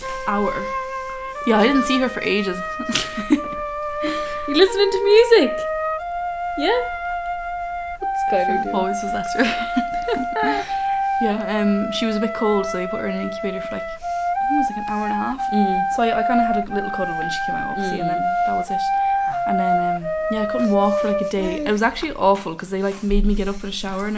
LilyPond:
\new Staff \with { instrumentName = "flute" } { \time 4/4 \tempo 4 = 90 c''2 d''4 dis''4~ | dis''4 d''2 ais'4 | dis''4 f''2. | g''4 f''2. |
g''4 e''2.~ | e''4 f''8 g''8 gis''4 g''4 | f''4 g''2 f''4 | g''4 f''4 dis''4 d''4 | }